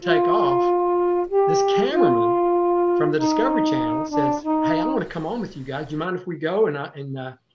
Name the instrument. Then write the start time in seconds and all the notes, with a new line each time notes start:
saxophone
0.00 F4
1.27 G4
1.89 F4
3.14 D#4
4.09 D4
4.41 D#4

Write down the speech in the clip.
take off. This cameraman from the Discovery Channel says, "Hey, I want to come on with you guys. Do you mind if we go?" And I, and uh,